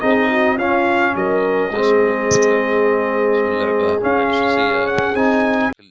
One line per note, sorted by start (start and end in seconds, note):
0.00 0.57 C4
0.00 0.57 D#4
0.00 0.29 G#4
0.00 0.57 D#5
0.29 0.55 F#4
0.55 1.14 C#4
0.55 1.72 C#4
0.55 1.13 F4
0.55 1.15 F5
1.15 1.70 F#3
1.15 1.72 A#4
1.15 4.02 D#5
1.70 3.98 G#3
1.70 4.00 C4
1.70 5.72 G#4
4.00 5.15 C#4
4.00 5.14 C#4
4.00 4.86 F5
4.86 5.15 F#5
5.14 5.71 C4
5.14 5.72 D#4
5.14 5.72 G#5